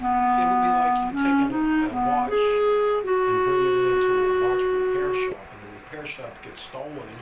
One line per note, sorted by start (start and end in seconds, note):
0.00 1.12 B3
1.12 1.49 C#4
1.49 1.87 D#4
1.90 2.28 B3
2.28 3.03 G#4
3.03 5.31 F#4